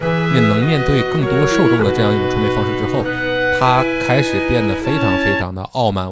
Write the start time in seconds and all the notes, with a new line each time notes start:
0.00 E3 G#4 B4 E5
0.60 B3 F#4 D#5
1.19 F#3 A#4 C#5
1.50 E4
1.81 B2 D#4 F#4 B4
3.03 B3 B4 F#5
3.62 E4 G#5
4.22 D#4
4.84 C#4 C#5 A5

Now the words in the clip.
面能面对更多受众的这样一种传媒方式之后，他开始变得非常非常的傲慢。